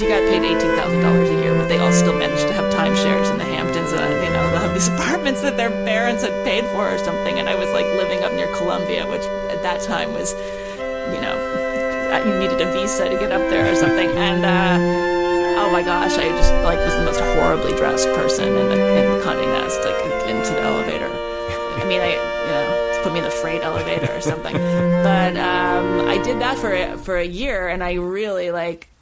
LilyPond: <<
  \new Staff \with { instrumentName = "violin" } { \time 4/4 \tempo 4 = 71 c''2 d''2 | e''2 d''2~ | d''1~ | d''8. e''2. g''16~ |
g''8. a''2. g''16~ | g''16 f''8 dis''4 d''4 dis''4 f''16~ | f''8. d''2.~ d''16~ | d''4 c''4 ais'2 | }
  \new Staff \with { instrumentName = "violin" } { \time 4/4 a'8 b'8 c''2 b'4 | c''2 b'2~ | b'1~ | b'8. c''2.~ c''16~ |
c''2~ c''8. d''4~ d''16~ | d''8. c''4 b'4 c''4~ c''16~ | c''8. ais'2.~ ais'16~ | ais'4. a'8 f'2 | }
  \new Staff \with { instrumentName = "viola" } { \time 4/4 e'4 g'4 a'4 g'4~ | g'1~ | g'1~ | g'2.~ g'8. e'16~ |
e'8. f'2. g'16~ | g'2.~ g'8. f'16~ | f'1~ | f'4.~ f'16 dis'16 d'2 | }
  \new Staff \with { instrumentName = "cello" } { \time 4/4 a4 f8 e8 f8 d8 g4 | c8 d8 e8 f8 g2~ | g1~ | g8. c'2.~ c'16~ |
c'8. f4 f'8 e'8 d'8 c'8 b16~ | b8. c'4 g4 c'8 ais8 a16~ | a8. ais2.~ ais16~ | ais4 f4 ais,2 | }
>>